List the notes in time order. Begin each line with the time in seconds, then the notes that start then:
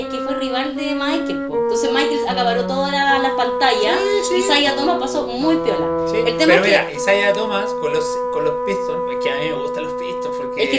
0.00 C4
0.73 C#4
1.51 A#3
2.28 F#3
3.06 B3
4.62 B2
5.38 E3
6.92 B3